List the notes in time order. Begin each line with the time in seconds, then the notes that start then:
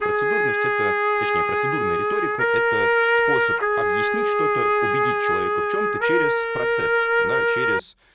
0.00 G#4
2.38 A#4
3.61 G#4
6.01 A#4